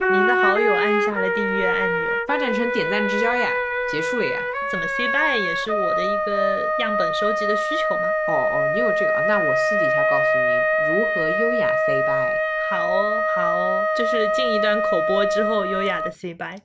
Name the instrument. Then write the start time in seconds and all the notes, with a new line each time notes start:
trumpet
0.01 F#4
0.55 G#4
1.15 A#4
2.27 B4
4.53 C#5
5.68 D#5